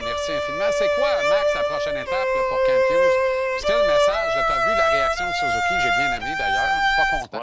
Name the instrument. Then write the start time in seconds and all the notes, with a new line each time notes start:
violin
0.00 D5
2.05 C5
3.63 D5
4.12 E5
5.15 F5
6.20 G5